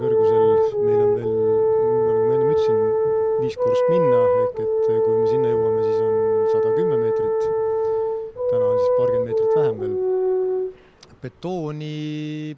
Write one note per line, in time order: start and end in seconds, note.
0.00 0.71 A4
0.71 1.19 G#4
1.21 3.56 A4
3.56 4.51 B4
4.54 8.35 A4
8.35 9.28 B4
9.28 9.76 A4
9.77 10.73 F#4